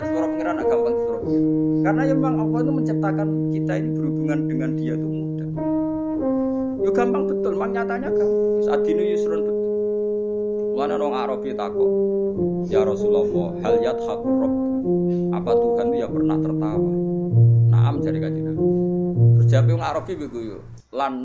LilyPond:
\new Staff \with { instrumentName = "tuba" } { \time 4/4 \tempo 4 = 97 dis'4 ais4 dis2~ | dis1~ | dis4 dis'4 c'4 g4~ | g4 gis2.~ |
gis2. g4 | f8 g8 gis8 f8 ais4 c'4 | f4 ais4 dis4 f4 | ais,4 dis4 f4 ais,4 | }